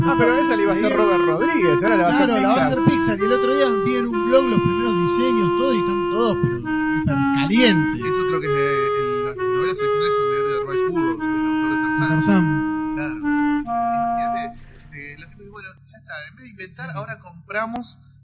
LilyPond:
\new Staff \with { instrumentName = "clarinet" } { \time 4/4 \tempo 4 = 132 e'2 f'4 e'8 f'8 | e'8 d'8 c'4 e'4 g'4~ | g'4 f'2.~ | f'2~ f'8 dis'4 cis'8~ |
cis'8 dis'4 fis'4 gis'4.~ | gis'8 fis'4 gis'2 fis'8 | e'8 dis'2.~ dis'8~ | dis'4 d'4 ais2 | }